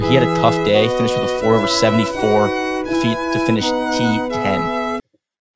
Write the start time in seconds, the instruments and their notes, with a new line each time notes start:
0.00 tuba E3, saxophone G#4, horn B4, violin E5
0.70 tuba B3, saxophone F#4, violin D#5
1.41 tuba C#4, saxophone E4, violin E5
2.11 tuba D#4, saxophone F#4, violin F#5
2.85 saxophone E4, tuba E4, violin G#5
3.58 tuba B3, saxophone D#4, violin F#5
4.28 saxophone G#4, violin E5